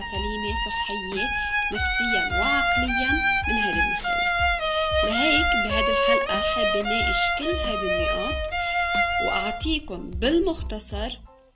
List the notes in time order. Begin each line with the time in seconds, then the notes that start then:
0.00 A#5
1.16 G#5
1.74 F#5
2.30 F5
2.87 G5
3.43 G#5
4.03 F5
4.59 D#5
5.12 F5
5.69 C#5
6.25 D#5
6.84 F5
7.42 D#5
8.51 F5